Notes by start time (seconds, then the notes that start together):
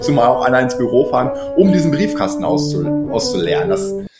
0.00 B3
1.23 C#4
1.65 D4
2.45 D3
2.84 D4
3.07 C#4
3.22 B3
3.44 A3
3.64 G3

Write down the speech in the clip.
zumal auch einer ins Büro fahren, um diesen Briefkasten auszu, auszuleeren. Das,